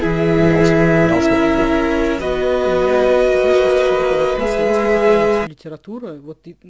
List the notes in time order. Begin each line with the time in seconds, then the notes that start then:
0.00 E3 E4 G#4 E5
1.14 C#4 A#4
2.19 B3 F#4 B4 D#5
3.27 A#3
4.38 G#3 G#4 E5